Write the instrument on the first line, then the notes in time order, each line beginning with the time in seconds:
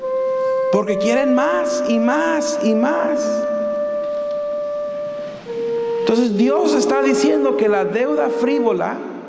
horn
0.00 C5
0.86 D5
5.46 A#4
6.28 G#4
7.96 A#4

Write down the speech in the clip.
Porque quieren más y más y más. Entonces Dios está diciendo que la deuda frívola